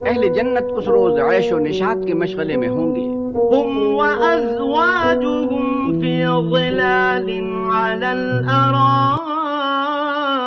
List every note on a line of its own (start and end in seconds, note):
0.01 0.84 B3
0.85 1.67 A#3
1.67 2.50 F#3
2.50 3.34 B3
3.34 3.74 A#3
3.74 4.16 G#3
4.16 4.99 A#3
5.02 5.84 B3
5.84 6.67 E3
6.69 8.31 F#3
8.31 9.14 B2